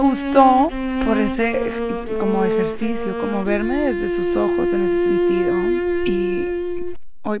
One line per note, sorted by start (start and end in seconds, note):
0.00 0.68 C#4
0.69 1.38 C4
1.38 2.07 A#3
2.07 2.77 A3
2.80 3.46 A#3
3.46 6.95 F4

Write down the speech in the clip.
gustó por ese como ejercicio, como verme desde sus ojos en ese sentido. Y hoy